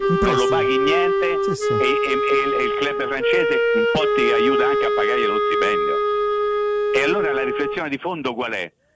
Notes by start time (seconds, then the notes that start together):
0.00 G4
1.58 G#4
3.19 A#4
3.97 G#4